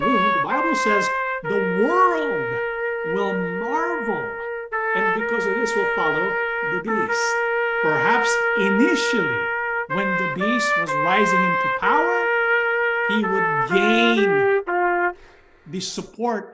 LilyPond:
\new Staff \with { instrumentName = "trumpet" } { \time 4/4 \tempo 4 = 127 cis''4 c''2 ais'4~ | ais'1~ | ais'2 a'4 ais'4~ | ais'2~ ais'8 a'8 ais'4~ |
ais'1~ | ais'4 c''4 d''4 c''4~ | c''4 ais'2. | a'4 f'4 g'4 f'4 | }